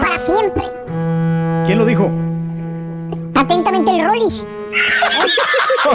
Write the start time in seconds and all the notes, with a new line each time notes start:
0.00 B3
0.88 E3
3.49 A3
4.36 G#3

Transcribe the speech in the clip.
para siempre. ¿Quién lo dijo? Atentamente el Rollis.